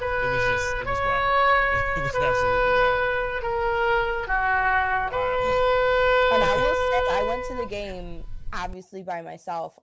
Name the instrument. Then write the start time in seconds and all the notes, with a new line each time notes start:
oboe
0.00 B4
0.85 C#5
2.13 B4
3.42 A#4
4.27 F#4
5.11 B4